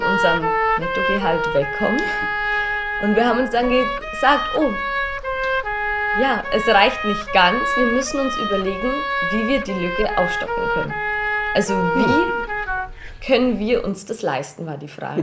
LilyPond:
\new Staff \with { instrumentName = "oboe" } { \time 4/4 \tempo 4 = 149 ais'4 a'4 c''4 ais'4 | gis'1~ | gis'4 cis''4 dis''4. cis''8~ | cis''4 c''4 gis'2 |
cis''4 dis''4 cis''2 | dis''4. cis''2~ cis''8 | c''4 gis'4 ais'4 gis'4~ | gis'4 ais'2 gis'8 fis'8 | }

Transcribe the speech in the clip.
unserem Nettogehalt wegkommt. Und wir haben uns dann gesagt, oh, ja, es reicht nicht ganz. Wir müssen uns überlegen, wie wir die Lücke aufstocken können. Also wie hm können wir uns das leisten, war die Frage.